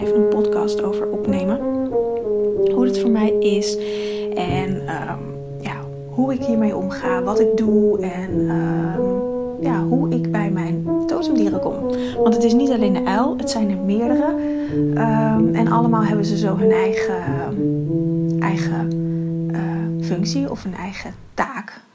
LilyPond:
\new Staff \with { instrumentName = "tuba" } { \time 4/4 \tempo 4 = 94 gis2 cis'8 c'8 ais8 gis8 | g4 gis2 cis4~ | cis2 cis'4 b8 a8 | gis8 fis8 e4 b4 e4~ |
e4 e'8 dis'8 cis'8 b8 ais4 | b4 cis'4 d'4 d4 | e2 a4 cis8 d8 | e1 | }